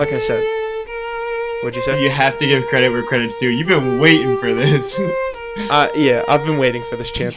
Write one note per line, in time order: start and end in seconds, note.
0.00 0.85 A4
0.86 1.71 A#4
1.72 2.14 C5
2.17 3.64 A#4
3.64 4.91 G4
4.91 5.33 C5
5.33 7.23 A#4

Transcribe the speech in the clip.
like I said. What'd you so you have to give credit where credit's due. You've been waiting for this. Uh, yeah, I've been waiting for this chance